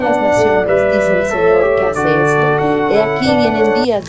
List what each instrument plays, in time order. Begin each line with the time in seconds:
0.00 tuba B3, trombone D4, horn D5, trumpet F#5
0.36 tuba A3
0.66 tuba G3, trombone B4, trumpet E5
1.30 tuba A3, trombone A4, horn C#5
1.61 trombone G4
1.94 tuba D3, trombone F#4, horn A4, trumpet D5
2.58 tuba D4, trumpet F#5
2.91 tuba C#4, trombone E4
3.24 tuba B3, trombone D4, horn D5
3.55 tuba A3, horn C#5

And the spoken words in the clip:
las naciones, dice el Señor que hace esto. He aquí vienen días,